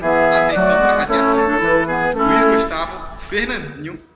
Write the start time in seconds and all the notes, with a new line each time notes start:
0.00 E3 B3 G#4 E5
0.50 F#3 A3 F#4 D5
0.78 G#3 B3
1.07 A3 C#4 E4 C#5
1.36 A4
1.44 D4
1.57 E3 E4 B4
1.87 B3 G#4
2.12 A3 C#4 E4 A4